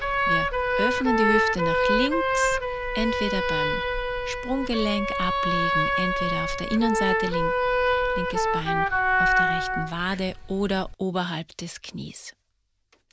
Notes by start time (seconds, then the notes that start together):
0.00 C#5
0.51 B4
1.04 A4
1.57 B4
2.10 C5
2.60 B4
4.72 C#5
6.80 A4
7.31 B4
8.34 A4
8.65 G4
8.90 F#4